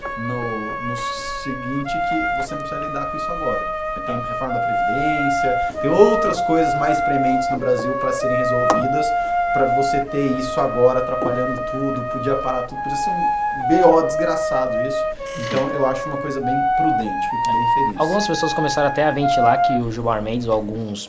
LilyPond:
\new Staff \with { instrumentName = "flute" } { \time 4/4 \tempo 4 = 97 cis''2. f''4 | dis''2.~ dis''16 f''8.~ | f''4~ f''16 dis''4 f''4.~ f''16~ | f''16 cis''4 dis''4 f''4.~ f''16~ |
f''16 dis''2.~ dis''8.~ | dis''8 gis''4. fis''8 dis''4.~ | dis''8 cis''2 fis''4 gis''8 | ais''4 gis''2 f''4 | }